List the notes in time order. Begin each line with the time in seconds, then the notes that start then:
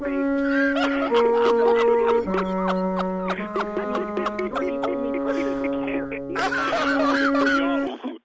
0.00 C#4
1.09 A#3
2.25 F#3
3.37 G#3
4.50 C#3
6.77 C#4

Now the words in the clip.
face? you know you didn't. I mean, Sam, you're the only person who cares. we all